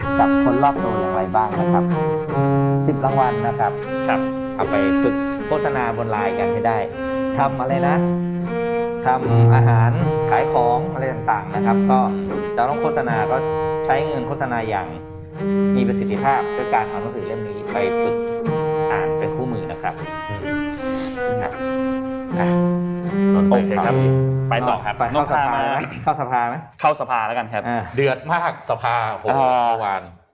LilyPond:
\new Staff \with { instrumentName = "double bass" } { \time 4/4 \tempo 4 = 78 cis'4 fis4 f8 dis8 cis4 | gis4 c'4 cis'4 gis4 | ais4 c'4 f4 ais4 | ais,4 dis2 g4 |
gis8 ais8 dis2. | g4 gis2 ais4 | dis2 dis'8 d'8 c'8 b8 | c'4 f4 g4 c4 | }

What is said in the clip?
กับคนรอบตัวอย่างไรบ้างนะครับสิบรางวัลนะครับครับเอาไปฝึกโฆษณาบนไลน์กันให้ได้ทำอะไรนะทำอาหารขายของอะไรต่างๆนะครับ ก็อืมจะต้องโฆษณาก็ใช้เงินโฆษณาอย่างมีประสิทธิภาพด้วยการเอาหนังสือเล่มนี้ไปฝึกอ่านเป็นคู่มือนะครับอืมครับอะนนท์โอไปเคครับข่าวที่ไปต่อครับไปเข้าน้องสพาภามาไหมเข้าสภาไหมเข้าสภาแล้วกันครับอ่าเดือดมากสภาโอ้โหอ่าเมื่อวาน